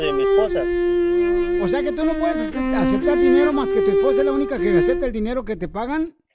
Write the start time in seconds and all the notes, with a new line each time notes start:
0.00 G4
0.47 F4
2.01 D#4
2.53 C4
3.02 F4
3.52 G4
4.56 F4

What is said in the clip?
de mi esposa. O sea que tú no puedes acep- aceptar dinero más que tu esposa es la única que acepta el dinero que te pagan.